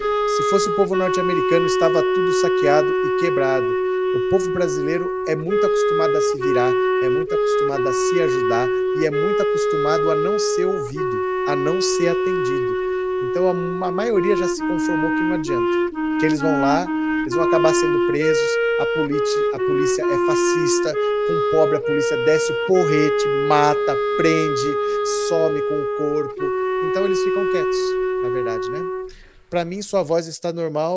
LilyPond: \new Staff \with { instrumentName = "clarinet" } { \time 4/4 \tempo 4 = 66 gis'4 fis'2.~ | fis'2 gis'4 fis'4 | gis'8 fis'4. gis'2 | fis'2.~ fis'8 f'8 |
dis'4 f'8 dis'8 cis'8 dis'8 f'4 | ais'4 gis'8 fis'8 f'4 gis'4 | ais'4 gis'2.~ | gis'4 fis'2. | }